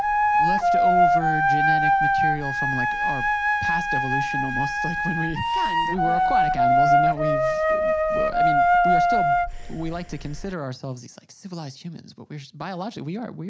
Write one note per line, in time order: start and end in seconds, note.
0.00 0.59 G#5
0.60 1.19 F5
1.19 2.37 G5
2.37 5.34 G#5
5.35 5.94 A#5
5.95 6.55 F#5
6.55 7.14 F5
7.16 8.31 D#5
8.31 9.50 F5